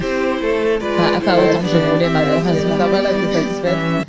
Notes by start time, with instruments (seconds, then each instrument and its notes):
0.00 cello C4, viola E4, violin G4 C5
0.41 cello A3, violin A4
0.79 cello G#3, viola F4, violin B4 D5
1.19 cello A3, viola E4, violin A4 C5
1.60 cello B3, viola D4, violin G4 D5
2.01 viola C4, cello C4, violin E5
2.42 cello G3, viola B3, violin D5
3.63 cello E3, viola C#4, violin E5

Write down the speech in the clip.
Pas, pas Pas autant que je voulais, malheureusement. Ça va là, t'es satisfaite?